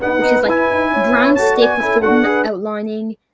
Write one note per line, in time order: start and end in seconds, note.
0.00 0.20 B3
0.00 0.22 D#4
0.00 0.91 B4
0.00 0.46 F#5
0.20 0.45 B3
0.20 0.43 D#4
0.45 0.67 E4
0.45 1.37 E4
0.45 1.34 G#5
0.70 0.91 D#4
0.91 1.13 C#4
0.91 1.55 C#5
1.13 1.36 B3
1.34 1.59 A3
1.34 1.79 F#4
1.34 1.57 A5
1.55 1.80 B3
1.55 1.77 D5
1.55 2.01 G#5
1.79 2.03 C#4
1.79 2.01 E4
1.79 2.25 A4
2.01 2.47 D4
2.01 2.23 F#4
2.01 2.47 F#5
2.23 2.45 G#4
2.23 2.47 B4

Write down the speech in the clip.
which is like brown stick with golden outlining,